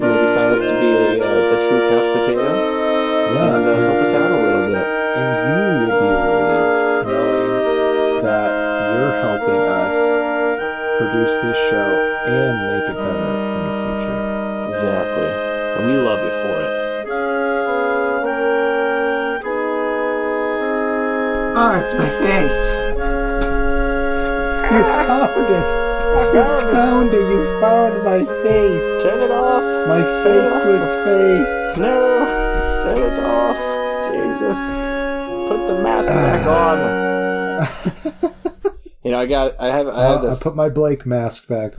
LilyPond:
<<
  \new Staff \with { instrumentName = "clarinet" } { \time 4/4 \tempo 4 = 51 ais'8 c''8 d''4 dis''4 f''4 | g''4 f''4 dis''4 f''4~ | f''4 g''2 dis''4~ | dis''2~ dis''8 f''4 g''8~ |
g''8 gis''2. f''8~ | f''2. dis''4~ | dis''4 f''2 fis''4 | gis''2. fis''4 | }
  \new Staff \with { instrumentName = "clarinet" } { \time 4/4 f'4 ais'4 a'4 ais'4~ | ais'4. gis'8 g'4 c''4 | ais'1~ | ais'8 c''2 gis'4 ais'8~ |
ais'8 gis'2 c''4 cis''8~ | cis''1 | c''4 cis''4. b'8 ais'4 | dis''4 cis''4. b'8 ais'4 | }
  \new Staff \with { instrumentName = "horn" } { \time 4/4 d'8 dis'8 f'4 dis'4 f'4 | dis'4 d'4 dis'2 | d'4 dis'2.~ | dis'2~ dis'8 cis'4.~ |
cis'8 dis'2 gis'4.~ | gis'2 ais'2 | gis'2. fis'4~ | fis'2 f'4 cis'4 | }
  \new Staff \with { instrumentName = "bassoon" } { \time 4/4 ais,4 ais4 c'4 d'4 | dis'4 ais4 c'8 ais8 gis4 | ais4 dis2 g4~ | g8 gis2 cis'8 b8 ais8~ |
ais8 b4 c'4 gis4 cis'8~ | cis'4 c'8 ais4 gis8 fis4 | gis4 cis'2 dis'4 | cis'8 b8 cis'4 cis4 fis4 | }
>>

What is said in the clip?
Maybe sign up to be a, uh, a true couch potato yeah, and, uh, help us out a little bit. And you will be relieved knowing that you're helping us produce this show and make it better in the future. Exactly. And we love you for it. Oh, it's my face. You found it. I found You found it. You found my face. Turn it off. My faceless face. No. Turn it off. Jesus. Put the mask back on. You know, I got, I have, I have Uh, I put my Blake mask back